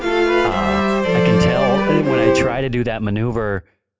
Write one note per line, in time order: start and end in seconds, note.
0.00 0.51 A3
0.00 0.53 F4
0.00 0.26 A4
0.00 0.51 F5
0.26 0.50 B4
0.50 1.04 G3
0.50 1.77 C5
0.50 1.01 E5
0.57 1.04 G4
1.03 1.54 F3
1.03 1.55 A4
1.03 2.03 D5
1.54 2.03 G3
1.54 1.91 G4
1.78 2.03 B4
1.91 2.03 F4
2.03 2.53 C3
2.03 2.56 E4
2.03 2.58 G4
2.03 2.54 C5